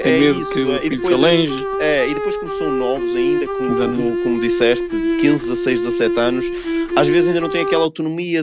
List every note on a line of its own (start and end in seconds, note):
0.00 0.97 G4
0.97 1.46 F4
1.47 1.96 G4
1.97 2.46 G#4
2.46 2.95 G4
2.96 3.45 F4
3.45 3.95 G4
3.95 4.90 F4
4.90 5.39 E4
5.40 6.63 F4
6.63 6.88 E4
6.88 7.37 F4
7.40 7.85 G4